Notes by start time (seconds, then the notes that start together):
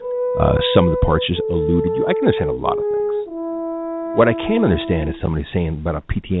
0.00 B4
1.34 A4
2.61 G#4
3.26 E4